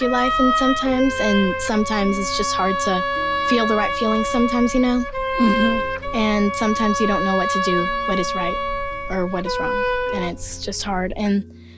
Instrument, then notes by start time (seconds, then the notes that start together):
oboe
0.00 D#5
0.85 C5
1.71 C#5
5.13 C5
6.01 C#5
9.44 B4